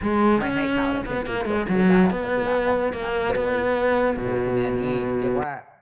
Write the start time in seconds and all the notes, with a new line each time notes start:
0.02 G#3
0.41 C#4
1.05 B3
1.26 A#3
1.45 G#3
1.68 F#3
2.10 B3
2.92 A#3
3.35 B3
4.16 B2